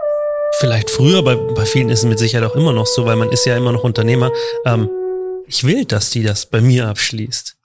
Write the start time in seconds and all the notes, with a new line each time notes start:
0.00 D5
0.80 A4
2.38 B4
3.93 A#4
4.68 F#4